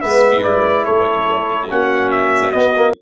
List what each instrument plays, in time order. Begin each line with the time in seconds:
0.00 tuba G#3, trombone B3, horn B4, trumpet E5
0.41 trombone E4, trumpet D5
0.85 tuba A3, horn A4, trumpet C#5
1.68 tuba A#3, trombone C#4, horn F#4, trumpet F#5
2.11 trumpet E5
2.51 trombone B3, tuba B3, trumpet D#5
2.76 trombone A#3